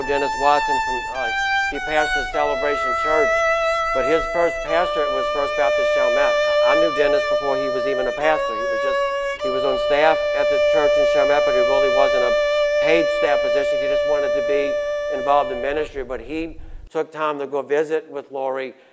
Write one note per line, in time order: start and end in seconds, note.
0.00 1.14 A5
1.14 1.73 G5
1.74 2.33 F#5
2.33 4.67 E5
4.67 8.20 D5
8.21 9.39 C#5
9.39 15.86 D5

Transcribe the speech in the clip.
Dennis Watson from, uh, he pastored Celebration Church. But his first pastor was First Baptist Chalmette. I knew Dennis before he was even a pastor. He was just he was on staff at the church in Chalmette, but he really wasn't a paid staff position. He just wanted to be involved in ministry. But he took time to go visit with Lori